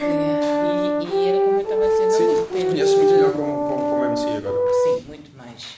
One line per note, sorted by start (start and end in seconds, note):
0.00 1.08 D4
1.08 1.64 G4
1.64 2.48 A4
2.50 2.77 F#4
2.77 3.32 G4
3.32 4.43 D4
4.44 5.00 B4